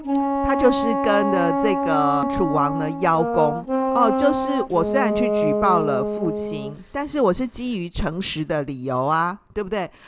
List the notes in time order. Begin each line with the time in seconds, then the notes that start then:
0.00 C#4
3.10 A#3
3.63 C4
4.67 G#3